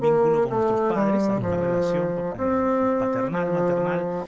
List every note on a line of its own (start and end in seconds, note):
0.00 0.47 A#3
0.49 0.94 A3
0.94 1.41 G3
1.41 2.35 F3
2.37 3.30 C4
3.31 4.25 F3